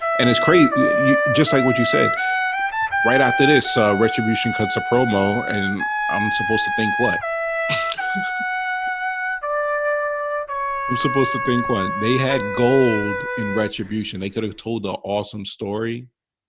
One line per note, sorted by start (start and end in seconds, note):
0.00 0.71 E5
0.71 1.43 D5
1.46 2.17 E5
2.17 2.53 F#5
2.53 2.71 G5
2.71 2.89 A5
2.90 3.63 G5
3.63 5.78 F#5
5.78 7.21 G#5
7.21 7.94 E5
7.97 9.41 F#5
9.41 10.48 D5
10.48 12.28 C#5
12.28 13.73 B4